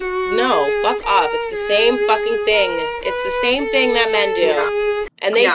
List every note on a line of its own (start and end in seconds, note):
0.00 0.49 F#4
0.49 1.00 G#4
1.03 1.51 A#4
1.51 2.51 G#4
2.51 3.01 A#4
3.03 3.54 B4
3.57 4.55 A4
4.55 5.06 G#4